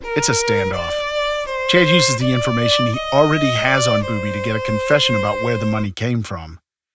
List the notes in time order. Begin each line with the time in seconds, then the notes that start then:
0.03 A#4
0.73 D5
1.46 C5
2.20 D5
2.93 D#5
3.66 D5
4.01 C5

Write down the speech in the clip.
It's a standoff. Chad uses the information he already has on Boobie to get a confession about where the money came from.